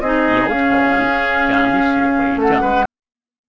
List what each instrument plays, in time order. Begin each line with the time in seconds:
0.00 bassoon C4, clarinet D#4, oboe G#4, flute D#5
0.48 bassoon C#4, clarinet C#4, flute F5
2.36 bassoon A3, oboe A4, flute F#5
2.61 bassoon G#3, oboe B4